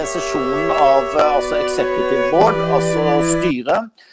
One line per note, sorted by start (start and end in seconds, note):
0.00 1.18 A#3
0.00 1.17 G4
0.00 1.19 C#5
0.00 1.17 E5
1.17 2.33 B3
1.17 2.34 F#4
1.17 3.51 B4
1.17 1.76 D5
1.79 2.34 C#5
2.33 3.51 E3
2.33 2.92 G4
2.33 3.51 D5
2.92 3.51 E4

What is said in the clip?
sesjonen av altså Executive Board, altså styret,